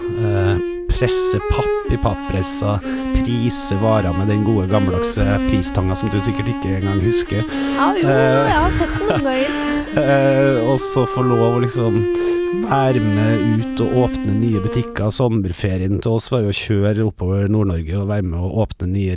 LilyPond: \new Staff \with { instrumentName = "viola" } { \time 4/4 \tempo 4 = 128 f'2 fis'4 gis'4 | cis'2 c'4 cis'4~ | cis'2 c'8 ais8 c'4 | cis'2~ cis'8 dis'8 f'8 dis'8 |
cis'4 dis'2. | d'4 dis'2 g'4~ | g'4 f'2 g'8 d'8~ | d'4 c'2 ais4 | }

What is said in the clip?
eh, presse papp i pappressa, prise varer med den gode gammeldagse pristanga som du sikkert ikke engang husker. Ja, jo, jeg har sett den noen ganger. Uh, og så få lov å liksom være med ut og åpne nye butikker. Sommerferien til oss var jo å kjøre oppover Nord-Norge og være med og åpne nye